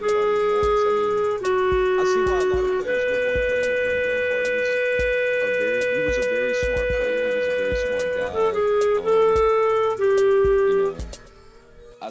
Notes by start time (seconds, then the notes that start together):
0.00 G#4
1.40 F#4
2.84 B4
8.33 A4
8.52 G#4
9.02 A4
9.98 G4